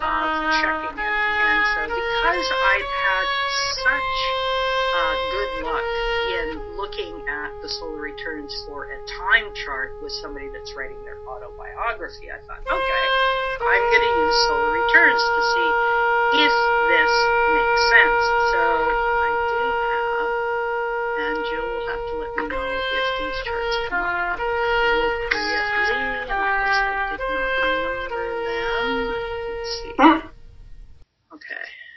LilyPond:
\new Staff \with { instrumentName = "oboe" } { \time 4/4 \tempo 4 = 64 dis'4 gis'4 ais'8 c''8 cis''4 | c''2 ais'4 gis'4~ | gis'1~ | gis'4. c''4 ais'4.~ |
ais'1~ | ais'1 | c''4 ais'8 f'8 ais'4 gis'4 | g'4 c''4 ais'2 | }